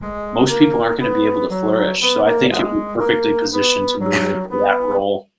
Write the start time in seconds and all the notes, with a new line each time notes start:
0.01 G#3
0.48 A#3
0.99 B3
1.49 F#3
2.00 B3
2.24 A#3
2.50 G#3
2.98 A#3
3.52 B3
3.99 F#3
4.49 B3